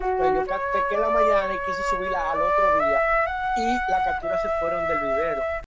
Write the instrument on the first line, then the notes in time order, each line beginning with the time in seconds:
flute
0.00 F#4
0.47 C#5
0.94 D5
1.41 C#5
2.33 D5
2.79 E5
3.26 F#5
4.21 E5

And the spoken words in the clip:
Entonces yo pequé la mañana y quise subirla al otro día y las capturas se fueron del vivero.